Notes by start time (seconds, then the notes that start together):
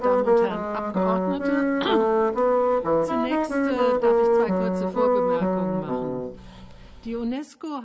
0.00 B3
0.25 A#3
0.48 G#3
0.93 F#3
1.38 C#4
1.86 A3
2.34 B3
2.84 E3
3.07 E4
3.29 D#4
3.49 C#4
3.75 B3
4.00 A#3
4.47 F#3
4.93 B3
5.39 F#3
5.85 B2